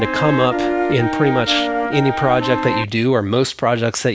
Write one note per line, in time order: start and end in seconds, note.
0.00 0.49 C4
0.00 0.48 D#4
0.00 0.47 C5
0.00 0.48 G#5
0.49 0.96 D4
0.49 0.96 F4
0.49 2.39 A#4
0.49 0.96 F5
0.96 1.43 D#4
0.96 1.44 D#4
0.96 1.44 G5
1.45 1.91 A#3
1.45 1.90 D4
1.45 1.91 F5
1.90 2.36 D#4
1.90 2.84 D#4
1.90 2.38 G5
2.36 2.83 C4
2.36 2.84 A5
2.43 2.84 C5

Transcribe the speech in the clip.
to come up in pretty much any project that you do, or most projects that